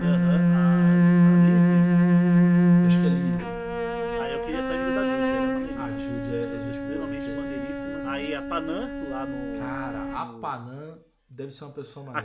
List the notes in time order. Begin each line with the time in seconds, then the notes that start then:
0.00 F3
3.41 A#3
4.52 C4
5.66 C#4